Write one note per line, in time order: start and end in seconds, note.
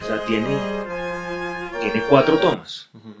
0.00 0.41 G#3
0.00 0.84 G#4
0.00 1.71 C5
0.00 0.86 D#5
0.43 0.86 G3
0.84 1.72 F3
0.84 2.13 F4
0.84 1.72 G#5
1.71 2.54 A#3
1.71 2.54 C#5
1.71 2.54 G5
2.16 2.54 A#4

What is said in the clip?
sea, tiene, tiene cuatro tomas